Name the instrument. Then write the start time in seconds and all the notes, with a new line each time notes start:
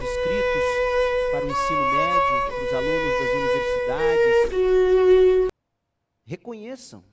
viola
0.00 B4
1.49 C#5
2.50 B4
3.98 A#4
4.51 F#4